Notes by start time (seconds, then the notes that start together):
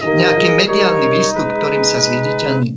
0.00 D#3 A#3 G4 D#5
0.35 F3 G#4
0.66 G3 D#4 A#4 C#5
1.33 G#3 G#4 B4